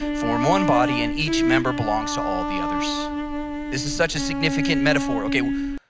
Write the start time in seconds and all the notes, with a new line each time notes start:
0.00 D4
1.26 E4
1.64 D4
4.15 C#4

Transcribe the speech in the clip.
form one body, and each member belongs to all the others. This is such a significant metaphor. Okay,